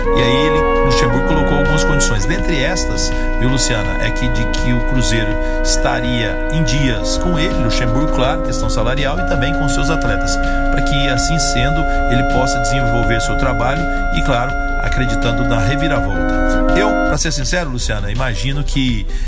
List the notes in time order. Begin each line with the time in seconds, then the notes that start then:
0.00 A#3 C#4 C#5 F#5
1.09 F#3 A#4
2.17 B3 D#4 B4
6.97 C4 G#4
9.14 C#4 F5
11.26 C#3
15.04 C#4
16.08 C4 D#4 F#5
16.65 F5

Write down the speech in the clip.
E aí ele, Luxemburgo, colocou algumas condições. Dentre estas, viu, Luciana, é que de que o Cruzeiro estaria em dias com ele, Luxemburgo, claro, questão salarial e também com seus atletas, para que assim sendo ele possa desenvolver seu trabalho e, claro, acreditando na reviravolta. Eu, para ser sincero, Luciana, imagino que que